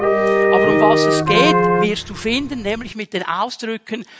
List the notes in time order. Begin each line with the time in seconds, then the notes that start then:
0.00 G3 G4 A#4 D#5
0.64 D#3
1.26 F3 F4 G#4 C5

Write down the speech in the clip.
Aber um was es geht, wirst du finden, nämlich mit den Ausdrücken